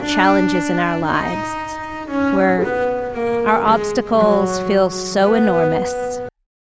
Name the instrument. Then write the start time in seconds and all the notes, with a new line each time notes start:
double bass
0.00 D4
1.04 D#4
2.07 C#4
2.63 B3
3.13 A#3
3.67 G#3
4.19 F#3
5.24 B3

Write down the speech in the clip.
challenges in our lives where our obstacles feel so enormous